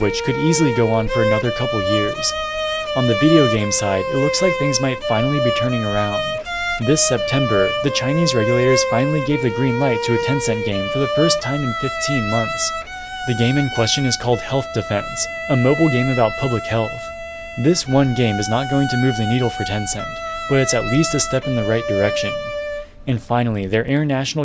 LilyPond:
\new Staff \with { instrumentName = "violin" } { \time 4/4 \tempo 4 = 84 ais'4. c''8 d''4 dis''4 | d''4 c''2 d''4 | dis''4 f''8 dis''8 d''4 c''4~ | c''4 ais'2 d''4 |
e''2 fis''2 | e''1~ | e''4 fis''2. | e''2 d''2 | }